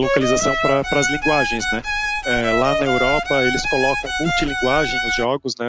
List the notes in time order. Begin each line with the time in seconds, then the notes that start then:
0.03 C#5
0.20 D#5
0.40 E5
0.83 F#5
1.21 G#5
1.59 F#5
1.84 G#5
2.22 F#5
2.43 E5
2.64 D#5
2.85 F5
3.25 F#5
3.63 G#5
4.06 F#5
4.25 F5
4.47 F#5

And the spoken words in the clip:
localização para as linguagens, né? É, lá na Europa, eles colocam multilinguagem os jogos, né?